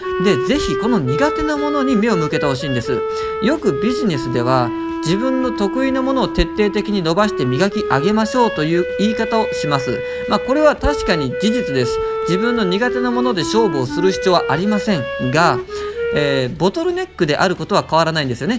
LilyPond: \new Staff \with { instrumentName = "clarinet" } { \time 4/4 \tempo 4 = 117 fis'4 g'4 a'4 gis'4 | a'8 b'8 cis''8 a'4. gis'4 | e'1~ | e'2 fis'4 gis'4 |
cis''4 b'2.~ | b'4 a'4 b'4 a'4~ | a'4 g'8 fis'8 e'4 d'8 b'8 | ais'8 b'8 cis''4 fis'8 gis'8 ais'4 | }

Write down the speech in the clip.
で、ぜひこの苦手なものに目を向けてほしいんです。よくビジネスでは自分の得意なものを徹底的に伸ばして磨き上げましょうという言い方をします。まあこれは確かに事実です。自分の苦手なもので勝負をする必要はありませんが、えーボトルネックであることは変わらないんですよね。